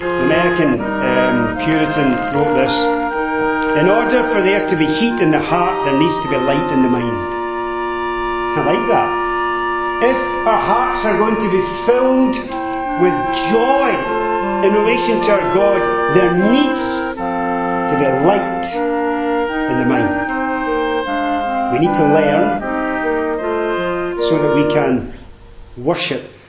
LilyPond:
<<
  \new Staff \with { instrumentName = "flute" } { \time 4/4 \tempo 4 = 77 c''4 dis''4 f''2 | g''2. ais''4 | a''4 ais''2.~ | ais''1 |
g''2 a''2 | g''2 f''2~ | f''4 g''2 f''4 | g''8 f''8 dis''2 d''4 | }
  \new Staff \with { instrumentName = "oboe" } { \time 4/4 gis'4 ais'4 c''4 ais'4~ | ais'2. dis''4~ | dis''4 d''2.~ | d''1 |
c''2.~ c''8 d''16 e''16 | d''4 c''8 ais'8 a'2 | ais'2 c''2 | b'4 g'4 c''4 ais'4 | }
  \new Staff \with { instrumentName = "clarinet" } { \time 4/4 f'4 dis'2 d'4 | dis'2~ dis'8 f'8 g'4 | f'1~ | f'1 |
e'8 d'8 e'4 f'2~ | f'4 e'4 c'2 | d'4 dis'2 d'8 c'8 | d'4 dis'4 f'2 | }
  \new Staff \with { instrumentName = "bassoon" } { \time 4/4 f4 g4 gis4 ais4 | dis2. dis'4 | c'4 ais2.~ | ais1~ |
ais2 a8 g8 f4 | ais4 c'4 f2 | ais4 dis'8 d'8 c'8 ais8 gis4 | g4 c'8 ais8 a8 f8 ais4 | }
>>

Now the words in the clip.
an American um, Puritan, wrote this In order for there to be heat in the heart, there needs to be light in the mind. I like that. If our hearts are going to be filled with joy in relation to our God, there needs to be light in the mind. We need to learn so that we can worship